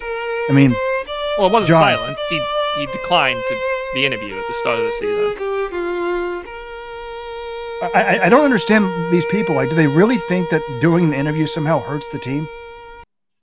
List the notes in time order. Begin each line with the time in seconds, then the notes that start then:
0.00 A#4
0.69 C5
1.06 D5
1.45 D#5
2.17 D5
2.85 C5
4.29 A#4
5.00 G#4
5.38 G4
5.71 F4
6.45 A#4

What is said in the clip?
I mean, well, it wasn't John, silence. He he declined to the interview at the start of the season. I, I don't understand these people. Like, do they really think that doing the interview somehow hurts the team?